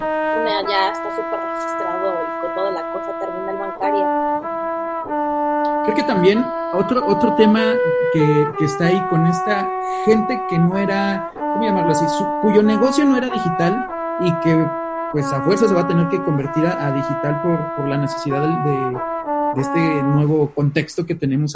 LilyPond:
\new Staff \with { instrumentName = "trombone" } { \time 4/4 \tempo 4 = 95 dis'4 e'2.~ | e'2 d'4 e'4 | d'2 e'4 d'4 | b'4 a'8 g'8 fis'2~ |
fis'4 e'4 d'2 | cis'4 fis'4 e'2 | cis'2 e'2~ | e'4 fis'4 e'8 d'8 cis'4 | }